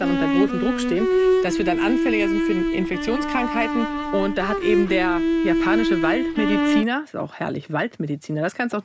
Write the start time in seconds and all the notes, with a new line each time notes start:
0.00 C#4
0.47 B3
0.96 F#4
1.48 E4
2.92 D4
4.39 G4
4.61 F4
4.88 E4
6.35 D4